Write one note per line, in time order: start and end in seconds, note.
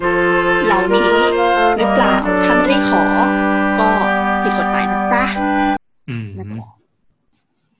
0.00 0.86 F3
0.00 1.78 F4
0.00 0.89 A4
0.00 0.87 C5
0.88 1.54 A#3
0.88 1.31 A#4
0.88 1.11 D5
1.11 1.33 D#5
1.31 1.75 C5
1.31 1.76 F5
1.54 1.77 A3
1.76 2.23 G3
1.76 1.99 A#3
1.76 2.22 A#4
1.76 2.20 D#5
1.99 2.21 C4
2.21 2.67 F#3
2.21 3.99 D4
2.21 2.68 A4
2.21 2.66 D5
2.66 5.77 G3
2.66 5.35 G4
2.66 3.99 B4
4.00 5.33 B3
4.00 5.34 D5
5.34 5.77 D4
5.34 5.77 B4
5.34 5.77 G5